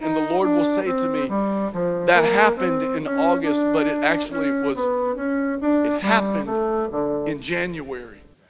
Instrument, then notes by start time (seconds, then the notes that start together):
bassoon
0.00 D#4
0.41 D4
0.85 C4
1.29 G3
1.73 F3
2.13 A#3
2.55 C4
3.04 C#4
3.42 D4
4.30 C#4
4.75 B3
5.15 C#4
5.61 D4
6.01 G3
6.45 A3
6.91 D3